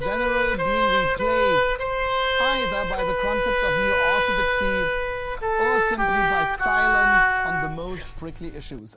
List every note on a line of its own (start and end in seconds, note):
0.00 0.58 B4
0.58 1.18 C5
1.18 1.78 B4
1.78 2.97 C5
2.97 5.37 B4
5.41 5.97 A4
5.97 6.57 G4
6.58 7.78 F#4